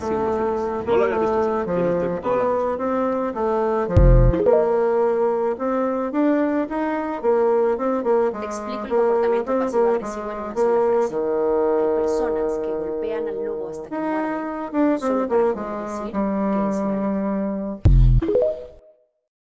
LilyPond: \new Staff \with { instrumentName = "bassoon" } { \time 4/4 \tempo 4 = 108 a4. ais8 a4 f4 | b4 c'4 a4 f4 | ais2 c'4 d'4 | dis'4 ais4 c'8 ais8 gis4 |
ais4 c'8 ais8 gis4 ais4 | dis1~ | dis4 dis'4. d'8 c'8 ais8 | gis4 g2. | }